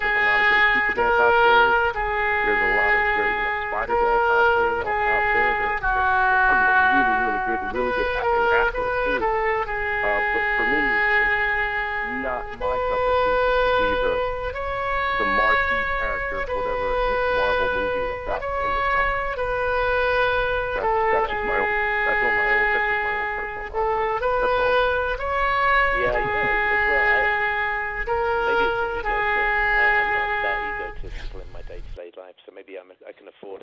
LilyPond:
\new Staff \with { instrumentName = "oboe" } { \time 4/4 \tempo 4 = 62 gis'4 ais'4 gis'2 | ais'4 gis'4 fis'2 | b'8 ais'8 b'8 a'8 gis'2~ | gis'4 b'2 cis''4~ |
cis''4 b'2 cis''4 | b'4. a'8 gis'2~ | gis'8 a'8 b'4 cis''4 gis'4~ | gis'4 ais'4 gis'2 | }